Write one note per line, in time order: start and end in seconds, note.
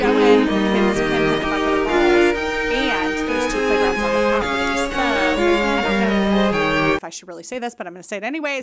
0.00 0.47 G#3
0.00 0.46 C4
0.00 0.73 D#4
0.00 0.46 G#4
0.46 0.95 G3
0.46 1.39 A#3
0.46 1.85 D#5
0.73 0.94 F4
0.94 1.41 D#3
0.94 1.40 G4
1.41 1.89 D#4
1.41 1.88 G4
1.41 3.51 A#4
1.87 2.34 D4
1.87 2.33 F4
1.87 2.34 F5
2.33 3.96 D#4
2.33 3.27 D#4
2.33 3.27 G5
3.27 3.50 B3
3.27 4.40 G#5
3.51 3.95 C4
3.51 3.98 G#4
3.95 4.41 G#3
3.95 4.90 G#4
3.95 4.42 C5
4.40 4.91 C#4
4.40 6.28 C#5
4.40 4.87 F5
4.90 5.35 A#3
4.90 5.15 C#4
4.90 5.37 F#5
5.15 5.37 D#4
5.35 5.82 G#3
5.35 5.60 F4
5.35 6.06 F5
5.61 5.81 C#4
5.81 6.52 G3
5.81 6.28 A#4
6.08 6.52 D#5
6.30 6.76 G#4
6.30 6.52 C5
6.52 6.98 D#3
6.52 6.98 C#5
6.52 6.99 G5
6.76 6.99 G4